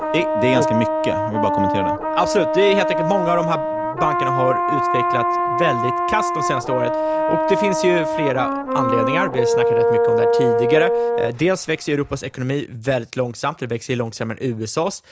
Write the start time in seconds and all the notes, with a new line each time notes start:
0.00 D#4
1.32 D4
2.02 D#4
3.96 F4
6.66 D#4
8.34 C#4
8.65 C4
9.33 A#3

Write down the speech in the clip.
Det, det är ganska mycket. Jag vill bara kommentera det. Absolut, det är helt enkelt många av de här bankerna har utvecklat väldigt kast de senaste året och det finns ju flera anledningar. Vi har snackat rätt mycket om det här tidigare. Eh, dels växer Europas ekonomi väldigt långsamt, det växer långsammare än USAs.